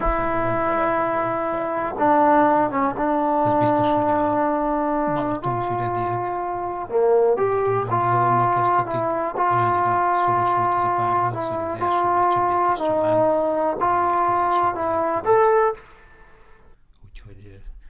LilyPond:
\new Staff \with { instrumentName = "trombone" } { \time 4/4 \tempo 4 = 122 e'1 | d'4. cis'8 d'2~ | d'2. f'4~ | f'2 ais4 g'4 |
f'2 e'4 f'4~ | f'2. e'4 | f'2 dis'2 | f'2 e'4 a'4 | }